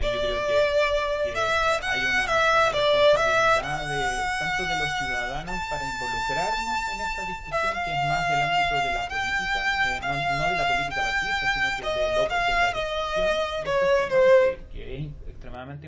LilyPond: \new Staff \with { instrumentName = "violin" } { \time 4/4 \tempo 4 = 132 d''2. e''4 | fis''4 e''4 d''4 e''4 | fis''1 | a''1~ |
a''8 e''8 f''2. | g''2 f''2 | g''2 dis''4 f''4 | dis''2 cis''4 c''4 | }